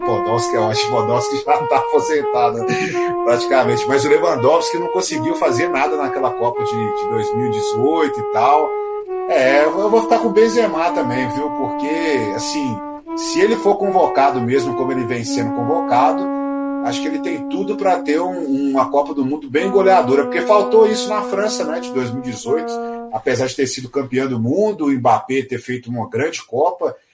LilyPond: \new Staff \with { instrumentName = "saxophone" } { \time 4/4 \tempo 4 = 83 f'4 gis'4 ais'4 gis'8 fis'8 | f'4 gis'4 ais'4 dis'8 f'8 | fis'4 gis'2.~ | gis'8 fis'8 e'2 d'4~ |
d'2 e'4 fis'4 | f'4 cis'2.~ | cis'2. b4~ | b2. ais4 | }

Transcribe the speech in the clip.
Podolski, eu acho que Podolski já está aposentado praticamente, mas o Lewandowski não conseguiu fazer nada naquela Copa de, de 2018 e tal. É, eu vou ficar com o Benzema também, viu? Porque, assim, se ele for convocado mesmo como ele vem sendo convocado, acho que ele tem tudo para ter um, uma Copa do Mundo bem goleadora, porque faltou isso na França, né, de 2018, apesar de ter sido campeão do mundo, o Mbappé ter feito uma grande Copa,